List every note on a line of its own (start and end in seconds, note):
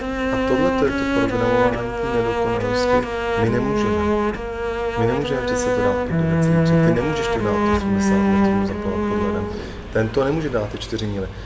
0.00 0.87 C4
0.88 1.29 C#4
1.29 1.73 B3
1.74 2.61 A#3
2.61 3.03 B3
3.03 3.46 A#3
3.47 4.34 G#3
4.34 5.21 A#3
5.21 6.08 B3
6.10 6.96 E3
6.96 7.40 A#3
7.40 7.81 G#3
7.81 8.68 G3
8.71 9.58 G#3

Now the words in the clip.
a tohle to je to programování té nedokonalosti. My nemůžeme. My nemůžeme přece to dát pod 9,3. Ty nemůžeš to dát 80 metrů zaplavat pod ledem. Ten to nemůže dát ty 4 míle.